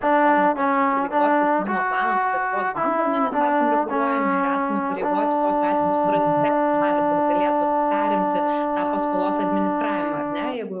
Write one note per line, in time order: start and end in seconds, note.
0.02 0.56 D4
0.56 1.10 C#4
1.10 1.66 D4
1.66 2.76 F#4
2.76 3.31 E4
3.32 3.87 D4
3.89 5.00 C#4
5.03 10.56 D4